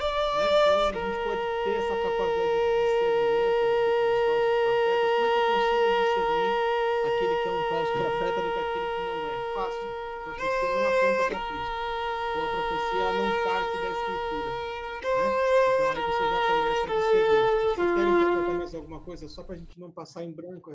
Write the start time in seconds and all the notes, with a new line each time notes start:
0.00 D5
0.94 A#4
10.38 C5
11.32 A#4
15.03 C5
15.94 A#4
16.87 A4
17.76 F4